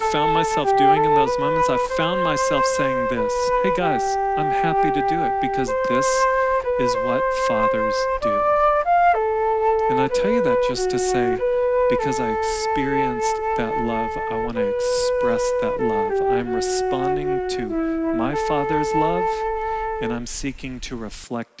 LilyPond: \new Staff \with { instrumentName = "flute" } { \time 4/4 \tempo 4 = 95 a'4 g'8 a'8 b'4 c''4~ | c''4 b'4 g'2~ | g'4 c''4. b'8 c''4~ | c''4 d''4 f''8 a'4. |
b'4 fis'4 b'4 a'4~ | a'2. b'4~ | b'4 a'8 g'8 fis'2 | e'4 a'2. | }